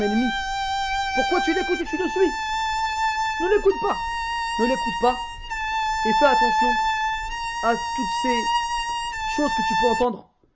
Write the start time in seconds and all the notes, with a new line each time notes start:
0.00 G5
1.85 A5
3.69 A#5
5.49 A5
7.30 A#5
9.12 A5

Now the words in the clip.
ennemi. Pourquoi tu l'écoutes et tu le suis? Ne l'écoute pas. Ne l'écoute pas. Et fais attention à toutes ces choses que tu peux entendre